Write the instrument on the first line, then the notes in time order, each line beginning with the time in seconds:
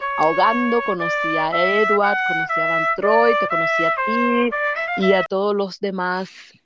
trumpet
0.00 C#5
0.98 D5
1.51 E5
2.02 F#5
2.48 E5
3.02 D5
3.49 E5
3.97 C5
4.51 D5
4.75 E5
4.87 F5
5.01 E5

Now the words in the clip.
a Ahogando, conocí a Edward, conocí a Van Troy, te conocí a ti y a todos los demás